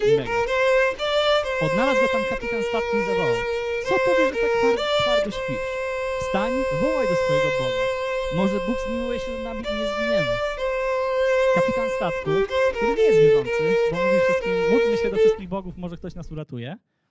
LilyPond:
\new Staff \with { instrumentName = "violin" } { \time 4/4 \tempo 4 = 125 a'8 ais'8 c''4 d''4 c''4~ | c''4 ais'2. | c''4 ais'4 d''4 c''4~ | c''1~ |
c''1 | d''2 c''2~ | c''4. g'8 c''8 ais'8 a'4 | ais'4 c''4 ais'4. a'8 | }